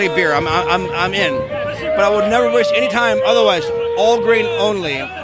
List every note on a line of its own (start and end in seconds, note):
0.01 1.17 A#4
1.17 1.47 C5
1.49 1.78 D5
1.81 2.35 D#5
2.35 2.94 D5
2.98 3.55 C5
3.55 4.74 A#4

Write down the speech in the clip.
like beer. I'm, I'm, I'm in. But I would never waste any time otherwise, all grain only.